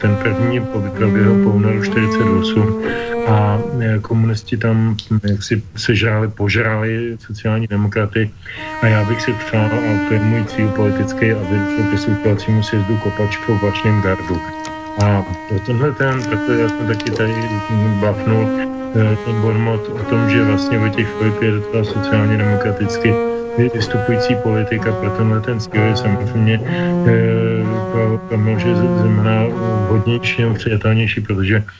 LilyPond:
\new Staff \with { instrumentName = "double bass" } { \time 4/4 \tempo 4 = 63 c'4 g4 a4 ais4 | dis1~ | dis4 dis'4 d'4 c'4 | d'4 dis'2.~ |
dis'4 d'4 dis'4 c'4 | gis4 cis'4 gis4 cis'8 b8 | ais4 b4 fis4 b,4 | f4 fis4 f4 fis4 | }